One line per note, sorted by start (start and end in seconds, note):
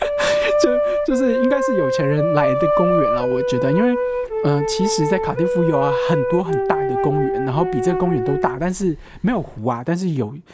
0.00 1.07 D5
1.08 2.15 C5
2.15 3.19 D5
3.19 4.26 B4
4.29 5.34 A4
5.34 6.41 B4
6.44 7.51 G4
7.51 8.59 F#4